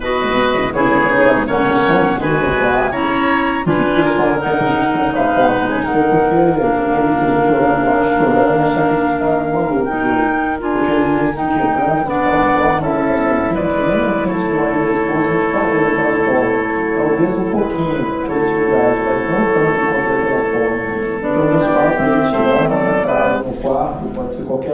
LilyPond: <<
  \new Staff \with { instrumentName = "flute" } { \time 4/4 \tempo 4 = 82 dis''4 cis''4 fis''4 gis''4 | ais''4 gis''4 fis''4 f''8 fis''16 gis''16 | fis''4 f''2.~ | f''4. g''4 gis''4 g''8~ |
g''8 fis''4 e''4 d''4 cis''8~ | cis''1 | b'4 cis''2.~ | cis''4 d''4 e''4 d''4 | }
  \new Staff \with { instrumentName = "oboe" } { \time 4/4 b'4 gis'4 cis''4 b'4 | cis''4 b'8 ais'4. b'4 | ais'1~ | ais'1~ |
ais'8 d''4 a'4 b'4 a'8~ | a'1 | b'4 a'2.~ | a'4. g'4 c''8 a'8 b'8 | }
  \new Staff \with { instrumentName = "clarinet" } { \time 4/4 fis'4 e'8 dis'8 cis'4 fis'4 | e'4 f'4 dis'2~ | dis'4 d'2.~ | d'4. dis'4 f'4 dis'8~ |
dis'8 d'4 e'2~ e'8~ | e'1~ | e'1~ | e'4 d'4 c'4. b8 | }
  \new Staff \with { instrumentName = "bassoon" } { \time 4/4 b,4 b4 ais4 gis4 | cis'4 d'4 dis'4 gis4 | dis4 ais2.~ | ais4. dis'4 d'4 dis'8~ |
dis'8 b4 cis'4 gis4 a8~ | a1 | gis4 a2.~ | a4 b4 c'8 a8 fis8 gis8 | }
>>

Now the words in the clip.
a gente tem que fazer aquela oração que é sozinho no quarto. Por que Deus fala até pra gente trancar a porta? Deve ser porque se alguém visse a gente orando lá, chorando, e achar que a gente tá maluco, doido. Porque às vezes a gente se quebranta de tal forma quando está sozinho que nem na frente do marido e da esposa a gente faria daquela forma. Talvez um pouquinho pela intimidade, mas não tanto quanto daquela forma. Então Deus fala para a gente chegar na nossa casa, no quarto, pode ser qualquer